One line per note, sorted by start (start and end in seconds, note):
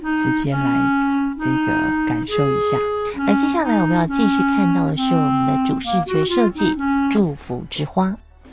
0.00 0.45 D#4
0.47 1.36 C#4
1.36 2.25 D#4
2.28 3.14 G#4
3.14 3.58 C#4
3.60 4.05 D#4
4.05 4.93 C#4
4.93 5.82 C4
5.82 6.04 A#3
6.06 6.27 F#4
6.27 6.50 F4
6.54 6.74 D#4
6.74 7.19 C#4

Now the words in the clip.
直接来这个感受一下。而接下来我们要继续看到的是我们的主视觉设计——祝福之花。